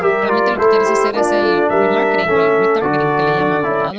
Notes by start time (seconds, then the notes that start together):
0.00 G3 G4 A#4 E5
0.28 F4 D5
0.57 A3 E4 A4 C5
0.84 G4
1.12 A#3 D4 F4 D5
1.41 A3
1.69 G3 A#4 E5
2.25 A3 C#4 A4
2.80 D3 F#4 D5
3.37 D4
3.63 C#4 E4